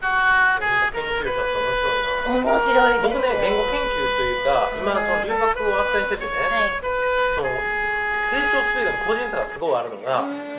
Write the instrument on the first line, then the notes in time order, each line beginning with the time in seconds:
oboe
0.01 F#4
0.60 G#4
0.93 A#4
1.24 B4
2.46 A#4
3.10 B4
4.95 G#4
5.28 A4
5.55 B4
6.20 C#5
6.82 B4
7.42 G#4